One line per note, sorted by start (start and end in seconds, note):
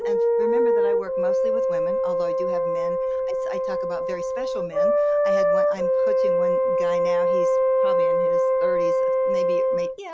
0.00 1.05 A#4
1.05 4.72 C5
4.72 5.77 D5
5.78 9.99 C5